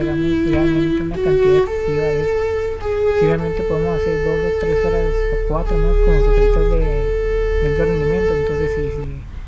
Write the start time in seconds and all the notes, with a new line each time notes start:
0.00 E4
1.14 F#4
1.67 A4
2.80 G#4
3.39 A4
5.66 G#4
6.81 A4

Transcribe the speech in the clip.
hagamos realmente una cantidad excesiva de este. Si realmente podemos hacer dos o tres horas o cuatro más como se trata de, de rendimiento, entonces sí, sí,